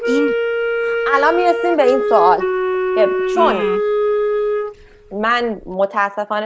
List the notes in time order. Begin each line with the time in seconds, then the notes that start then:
0.00 A#4
1.79 G#4
2.37 F#4
3.55 G#4